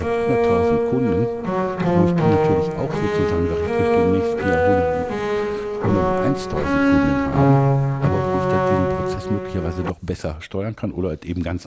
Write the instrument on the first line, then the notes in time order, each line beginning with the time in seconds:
double bass
0.00 A#3
1.45 F#3
1.83 F3
2.19 D#3
2.93 G#3
3.66 A#3
4.40 B3
5.09 G#3
5.87 F#3
6.63 C#4
7.33 C#3
8.04 F#3